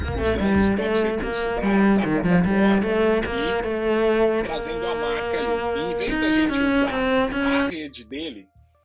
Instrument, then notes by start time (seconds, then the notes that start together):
cello
0.04 A#3
0.18 A3
0.40 G3
0.77 A3
1.23 A#3
1.61 G3
2.04 D#3
2.24 F3
2.44 G3
2.82 A3
3.25 A#3
3.63 A3
4.45 A#3
6.09 D#4
6.49 C#4
6.90 C4
7.31 C#4